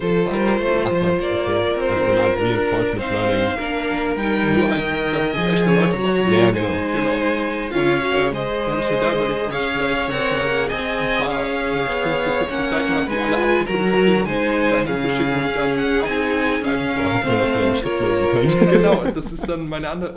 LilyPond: <<
  \new Staff \with { instrumentName = "violin" } { \time 4/4 \tempo 4 = 101 c''2 d''4 c''4 | ais'4 f''2 g''4~ | g''4 gis''4 ais''4 gis''4~ | gis''4 f''4 dis''2 |
f''4 fis''4 gis''4 f''4~ | f''4 fis''4 gis''4 ais''4 | gis''4 f''4. fis''8 gis''4 | f''2 cis''4 c''4 | }
  \new Staff \with { instrumentName = "violin" } { \time 4/4 a'8 ais'8 c''4. ais'4.~ | ais'4 c''4 ais'2 | dis''4. cis''4. c''4~ | c''4 cis''4 c''2 |
cis''2 dis''4 cis''4~ | cis''2 b'4 ais'4 | c''4 gis'2.~ | gis'8 ais'8 c''4 ais'4. a'8 | }
  \new Staff \with { instrumentName = "viola" } { \time 4/4 f'1~ | f'4 dis'4 d'4 dis'4 | ais'4 gis'4 fis'8 f'8 dis'4~ | dis'4 f'8 fis'8 gis'2~ |
gis'4 ais'4 gis'2~ | gis'4 cis'4 dis'8 f'8 fis'4 | dis'4 cis'2 dis'4 | cis'4 c'4 f'2 | }
  \new Staff \with { instrumentName = "cello" } { \time 4/4 f8 g8 a8 f8 ais4 c'4 | d'4 c'4 ais4 g4 | dis4 f4 fis4 gis4~ | gis4 cis'4 gis2 |
cis'4 c'8 ais8 c'4 cis'4 | b4 ais4 gis4 fis4 | gis4 cis4 cis'4 c'4 | cis'4 a4 ais4 f4 | }
>>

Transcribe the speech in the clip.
bezahlt dafür. Ach was, okay. Also Und- so eine Art Reinforcement Learning. Nur halt, dass das echte Leute machen. Ja, ja, genau. Genau. Und ähm, dann habe ich mir da überlegt, ob ich vielleicht, wenn ich mal so ein paar, wenn ich 50, 70 Seiten habe, die alle abzufotografieren und dahin zu schicken und dann abschreiben zu Ja, hoffen wir, lassen. dass sie deine Schrift lesen können. Genau, das ist dann meine andere,